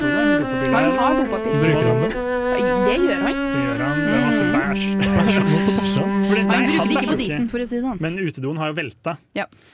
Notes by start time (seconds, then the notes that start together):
0.00 D4
0.41 C4
1.25 A3
2.13 B3
2.96 C#4
3.76 D4
4.62 G3